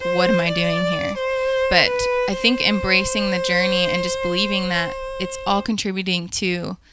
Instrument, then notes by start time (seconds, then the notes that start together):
violin
0.00 C5
0.45 D5
1.14 C5
1.84 B4
2.30 C5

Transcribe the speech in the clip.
what am I doing here? But I think embracing the journey and just believing that it's all contributing to